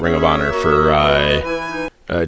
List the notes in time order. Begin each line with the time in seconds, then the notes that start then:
0.00 C#4 G#4 C#5 E5
0.48 A#3 F#4
0.96 B3 B4 D#5
1.42 E3 E4 G#5
1.67 D#4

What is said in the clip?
Ring of Honor for uh, uh,